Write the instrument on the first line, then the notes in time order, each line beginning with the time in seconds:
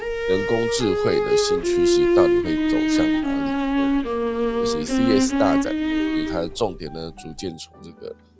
viola
0.00 A#4
0.80 G#4
1.63 F4
2.44 D#4
3.22 C#4
4.04 A#3
4.88 C4
5.29 C#4
5.64 D#4